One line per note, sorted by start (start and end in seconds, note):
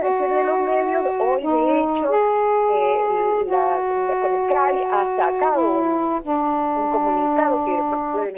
0.00 1.38 F#4
1.40 2.08 D#4
2.08 3.45 G#4
3.45 5.51 F#4
5.51 6.20 E4
6.22 8.26 D4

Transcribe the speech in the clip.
decir de los medios, hoy de hecho eh, la, la ha sacado un comunicado que pueden